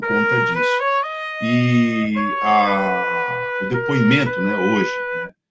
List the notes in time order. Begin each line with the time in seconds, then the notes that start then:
0.02 A#4
0.55 B4
0.79 C#5
1.02 D#5
2.14 C#5
2.65 B4
3.73 A#4
4.25 B4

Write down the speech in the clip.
conta disso. E a, o depoimento né, hoje né,